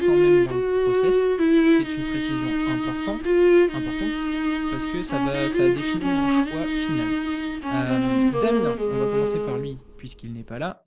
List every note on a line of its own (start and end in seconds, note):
0.00 0.46 F4
0.50 1.38 F#4
1.38 1.83 E4
1.83 3.22 D#4
3.24 3.68 F4
3.68 5.07 D#4
5.09 5.32 C#4
5.33 5.53 D#4
5.53 5.77 F4
5.77 6.00 D#4
6.01 6.45 C#4
6.45 7.60 D#4
7.62 7.85 C#4
7.86 8.32 C4
8.32 8.77 A#3
8.77 9.69 G#3